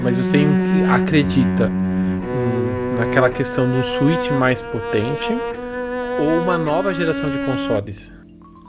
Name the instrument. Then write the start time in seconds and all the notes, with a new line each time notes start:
cello
0.00 F#3
1.10 F#2
2.22 B2
3.32 B3
4.44 A#3
5.55 B3
6.68 C#4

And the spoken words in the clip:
Mas você acredita hum, naquela questão de um Switch mais potente ou uma nova geração de consoles?